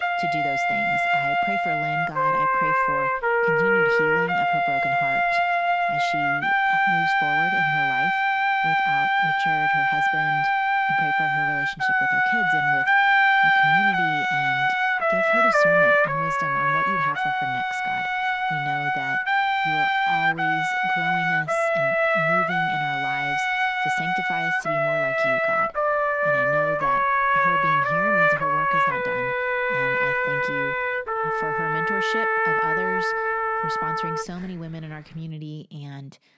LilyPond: \new Staff \with { instrumentName = "trumpet" } { \time 4/4 \tempo 4 = 56 f''2 c''4 ais'4 | f''2 g''2~ | g''2. fis''4 | g''4 fis''4 e''8 d''8 cis''4 |
fis''2 g''4 fis''4 | e''4 fis''2 e''4 | d''4 cis''4 d''8 cis''8 b'4~ | b'4 a'2. | }